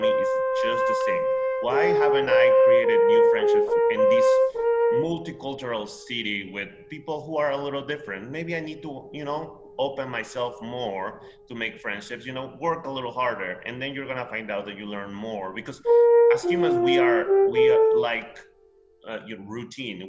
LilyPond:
\new Staff \with { instrumentName = "horn" } { \time 4/4 \tempo 4 = 106 c''2. gis'4 | c''4 ais'4 gis'8 ais'8 c''4 | ais'4 gis'2.~ | gis'1~ |
gis'1~ | gis'1~ | gis'1 | ais'4 f'4. g'8 a'4 | }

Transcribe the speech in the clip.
me is just the same. Why haven't i created new friendships in this multicultural city with people who are a little different? Maybe i need to you know open myself more to make friendships you know work a little harder and then you're gonna find out that you learn more because as humans we are we are like uh, your routine.